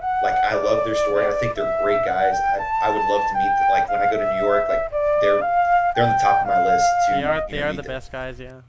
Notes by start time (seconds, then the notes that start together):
0.00 F#5
0.51 D5
1.55 E5
2.07 F#5
2.31 G5
2.57 A5
3.34 G5
3.87 F5
4.12 E5
4.91 D5
5.41 F5
5.94 G5
6.44 F5
7.24 D#5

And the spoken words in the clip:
like, I love their story. I think they're great guys. I, I would love to meet, like, when I go to New York, like, they're they're on the top of my list to They are you they know, are the them. best guys, yeah.